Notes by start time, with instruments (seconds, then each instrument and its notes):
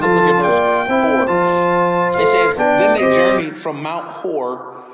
0.00 tuba F3, trombone F4, horn A4, trumpet A5
0.42 tuba A#3, horn D5, trumpet G5
0.86 tuba C4, trombone E4, horn C5
1.27 tuba F3, trombone F4, trumpet A5
2.13 tuba A3, trumpet F5
2.57 tuba B3, trombone D4, horn D5, trumpet G5
2.97 tuba C4, trombone G4, horn C5, trumpet D#5